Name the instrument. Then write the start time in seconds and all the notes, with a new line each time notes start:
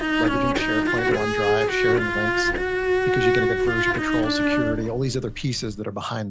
cello
0.00 D#4
0.27 C#4
0.58 D#4
0.86 F4
0.98 F#4
1.14 G#4
1.68 F#4
1.98 F4
2.56 F#4
3.68 F4
3.97 D#4
4.23 D4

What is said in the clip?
leveraging SharePoint, OneDrive, sharing links? Because you're going to get version control, security, all these other pieces that are behind